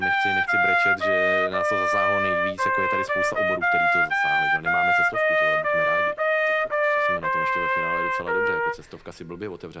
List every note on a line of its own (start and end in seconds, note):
0.00 0.47 G5
0.47 0.99 F5
0.99 1.51 D#5
1.52 2.56 D5
2.57 3.08 C5
3.08 3.33 D5
3.34 3.60 D#5
3.60 4.09 F5
4.09 4.61 G5
4.64 5.13 F5
5.13 5.63 D#5
5.63 6.15 D5
6.17 6.69 D#5
6.70 7.22 D5
7.22 8.26 C5
8.26 8.78 A#4